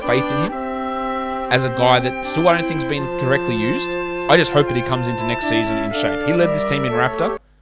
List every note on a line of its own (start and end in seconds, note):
0.00 0.49 B3
0.00 0.50 D4
0.00 0.47 D5
0.00 0.49 G5
0.47 2.22 C4
0.47 2.97 C4
0.47 2.44 G4
0.47 1.48 E5
1.48 1.94 C5
1.94 2.93 G5
2.23 2.47 D4
2.46 2.96 E4
2.46 5.40 C5
2.95 4.41 F3
2.95 5.42 F4
2.95 4.66 A5
4.41 5.15 F4
4.66 4.91 G5
4.93 5.90 A5
5.17 5.41 E4
5.40 5.64 D4
5.40 5.90 E4
5.40 6.14 E5
5.64 5.88 C#4
5.90 6.39 D4
5.90 6.40 A4
5.90 6.36 F5
6.18 6.91 D5
6.36 6.88 G3
6.36 6.88 A#4
6.36 7.35 E5
6.88 7.37 A3
6.88 7.13 A4
6.88 7.37 C#5
7.16 7.37 G4